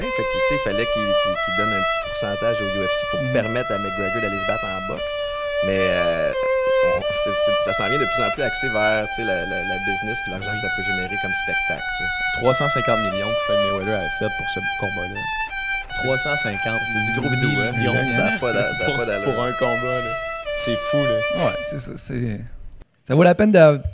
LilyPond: \new Staff \with { instrumentName = "violin" } { \time 4/4 \tempo 4 = 88 c''4 d''4 e''4 d''4~ | d''4 e''2~ e''16 d''8.~ | d''4~ d''16 c''4 d''4 e''8.~ | e''16 fis''4 g''2 fis''8.~ |
fis''16 g''4 fis''4 e''4 d''8.~ | d''16 g''2 a''8 g''8 fis''8.~ | fis''16 g''4 fis''8. g''4 fis''4 | e''2 d''2 | }